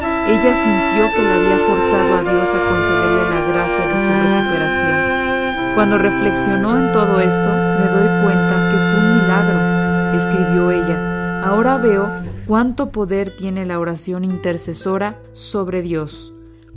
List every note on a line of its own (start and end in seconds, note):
0.00 1.11 C#4
0.00 1.11 E4
0.00 1.09 E5
0.00 2.22 A5
1.09 1.67 D4
1.09 5.54 F4
1.09 2.20 A4
1.67 2.22 C4
2.22 2.75 A#3
2.22 4.45 D5
2.22 3.34 F5
2.75 3.31 A3
3.34 3.90 A#3
3.34 6.67 G5
3.91 4.45 G3
4.45 5.56 C4
4.45 12.22 C5
5.54 6.68 C3
5.54 6.65 E4
6.67 12.25 F3
6.67 12.23 A4
6.67 12.23 F5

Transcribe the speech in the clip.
ella sintió que le había forzado a Dios a concederle la gracia de su recuperación. Cuando reflexionó en todo esto, me doy cuenta que fue un milagro, escribió ella. Ahora veo cuánto poder tiene la oración intercesora sobre Dios.